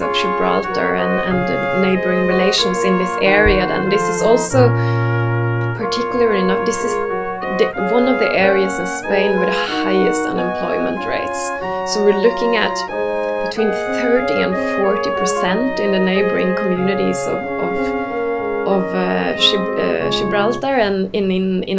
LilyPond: <<
  \new Staff \with { instrumentName = "trumpet" } { \time 4/4 \tempo 4 = 93 cis''4. dis''8 f''4 dis''4 | cis''4 c''2 ais'4~ | ais'4 cis''2~ cis''8 dis''8 | f''4 fis''4 gis''4 fis''4 |
gis''2 ais''2 | gis''4 fis''4 f''8 dis''8 cis''4 | dis''2 f''2~ | f''4 dis''2 cis''4 | }
  \new Staff \with { instrumentName = "horn" } { \time 4/4 gis'4 ais'8 c''8 cis''4 c''4 | ais'2 a'4 f'4~ | f'4 ais'2~ ais'8 c''8 | cis''2 b'4 ais'4 |
dis''4 cis''2. | c''4 dis''4 cis''2~ | cis''8 c''16 ais'16 c''4 cis''4 gis'4 | ais'2 gis'8 fis'8 f'4 | }
  \new Staff \with { instrumentName = "trombone" } { \time 4/4 f'4 fis'4 gis'4. fis'8 | f'4 fis'4 f'8 dis'8 cis'4~ | cis'4 f'2 fis'4 | gis'4 cis'4 dis'8 f'8 fis'4~ |
fis'4 f'4 fis'4 f'4 | dis'4 gis'2~ gis'8 fis'16 f'16 | dis'4 gis'2 cis'4~ | cis'2 c'4 gis4 | }
  \new Staff \with { instrumentName = "tuba" } { \time 4/4 cis'4 fis4 cis4 gis4 | ais4 dis4 f4 ais,4~ | ais,4 ais8 b8 ais8 gis8 fis4 | cis'8 b8 ais4 gis4 dis'4 |
b4 cis'4 fis2 | gis4 ais8 c'8 cis'8 c'8 ais8 gis8 | fis4 gis4 cis4 cis'8 c'8 | ais8 gis8 fis4 gis4 cis4 | }
>>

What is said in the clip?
of Gibraltar and, and the neighboring relations in this area, then this is also particularly enough, this is the, one of the areas in Spain with the highest unemployment rates. So we're looking at between 30 and 40 percent in the neighboring communities of, of of uh, uh, Gibraltar and in, in, in